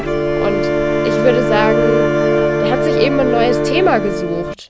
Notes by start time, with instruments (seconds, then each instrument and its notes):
0.00 cello D3, viola A3, violin F4 D5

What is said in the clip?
Und ich würde sagen, der hat sich eben ein neues Thema gesucht.